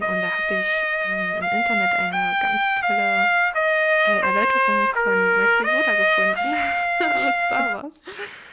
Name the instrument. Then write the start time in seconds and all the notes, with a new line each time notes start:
trumpet
0.01 D#5
1.41 F5
2.12 G5
2.82 F5
3.54 D#5
4.22 C5
4.95 A#4
5.63 D#5
6.36 F5